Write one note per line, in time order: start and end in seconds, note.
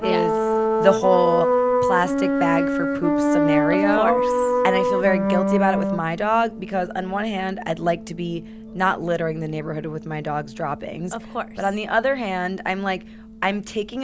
0.00 1.00 A3
1.00 2.00 B3
2.02 3.00 C#4
3.00 4.00 D4
4.04 5.02 B3
5.02 6.00 G3
6.00 13.98 A3